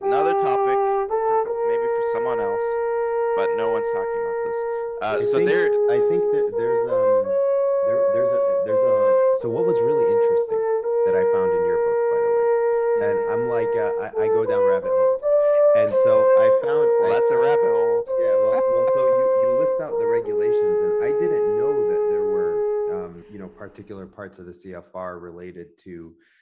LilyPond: \new Staff \with { instrumentName = "horn" } { \time 4/4 \tempo 4 = 83 g'4. a'8 ais'2~ | ais'2. gis'4~ | gis'4 ais'8 c''8 cis''2 | c''4 ais'4. a'8 ais'4~ |
ais'2.~ ais'8 a'8 | b'8 c''8 d''4 c''4 ais'4~ | ais'4 c''2~ c''8 ais'8 | gis'1 | }